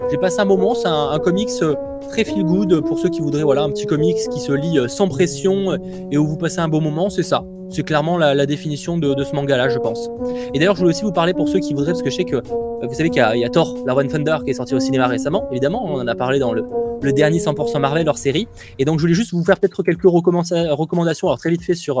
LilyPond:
\new Staff \with { instrumentName = "tuba" } { \time 4/4 \tempo 4 = 106 b4 ais4 b4 cis'4 | dis'4 e'4 gis4 a8 b8 | cis'4 cis4 fis2~ | fis1 |
cis'4 ais4 b4 cis'4 | d'4 b4 ais4 b4~ | b2 c'4 cis'4 | fis4 b8 ais8 gis4 ais4 | }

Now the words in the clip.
passé un moment. C'est un, comics très feel good pour ceux qui voudraient voilà, un petit comics qui se lit sans pression et où vous passez un bon moment. C'est ça. C'est clairement la, définition de, ce manga-là, je pense. Et d'ailleurs, je voulais aussi vous parler pour ceux qui voudraient, parce que je sais que euh, vous savez qu'il y, a Thor, la One Thunder, qui est sorti au cinéma récemment, évidemment. On en a parlé dans le, dernier 100% Marvel hors série. Et donc, je voulais juste vous faire peut-être quelques recommandations, alors très vite fait sur,